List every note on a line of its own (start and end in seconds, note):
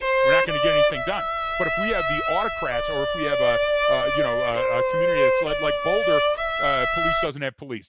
0.00 0.46 C5
0.46 0.92 D5
0.93 2.71 E5
2.71 4.52 D5
4.55 5.45 C5
5.46 6.36 D5
6.36 7.27 E5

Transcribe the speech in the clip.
we're not going to get anything done. But if we have the autocrats, or if we have a, you know a, a, community that's led like Boulder, uh, police doesn't have police.